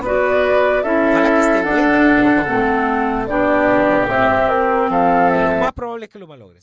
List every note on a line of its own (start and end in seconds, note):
0.00 0.81 B3
0.00 0.84 F#4
0.00 0.83 B4
0.00 0.83 D5
0.83 1.63 C#4
0.83 1.64 E4
0.83 3.26 A4
0.83 1.62 E5
1.62 2.44 D4
1.62 2.45 D4
1.62 3.24 F#5
2.46 3.29 A3
2.46 3.27 C4
3.26 4.08 B3
3.26 4.08 D4
3.26 4.90 G4
3.26 4.07 D5
4.08 4.89 C4
4.08 5.68 C4
4.08 4.48 E5
4.48 4.89 A#4
4.89 5.68 F3
4.89 5.68 A4
4.89 5.29 F5
5.29 5.68 E5